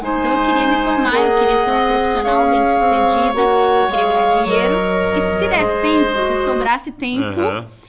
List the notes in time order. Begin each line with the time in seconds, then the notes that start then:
0.00 G#3 D#4 C5 G#5
1.10 A#3 G#4 D#5 F#5
1.65 C4
2.22 C#4 C#5 F5
2.79 C4
3.33 A#3 F#4 F#5
3.87 G#3 F5
3.93 G#4
4.44 F#3 A#4 D#5
5.55 G#3 G#4 C5
6.14 F#4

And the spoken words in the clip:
Então eu queria me formar, eu queria ser uma profissional bem-sucedida, eu queria ganhar dinheiro. E se desse tempo, se sobrasse tempo, Aham.